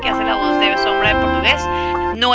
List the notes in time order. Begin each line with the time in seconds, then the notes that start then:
0.00 C4 E4 C5 G5
0.38 D4 F4
0.72 E4 G4
1.07 C4 E4
1.42 F4 A5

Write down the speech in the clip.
que hace la voz de Sombra en portugués. No